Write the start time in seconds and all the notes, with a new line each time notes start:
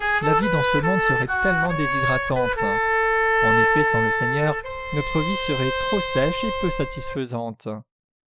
0.00 G#4
0.21 A4
0.41 B4
0.82 A4
1.28 F#4
1.68 C#5
2.35 B4
2.56 A4
4.63 C5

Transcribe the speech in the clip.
la vie dans ce monde serait tellement déshydratante. En effet, sans le Seigneur, notre vie serait trop sèche et peu satisfaisante.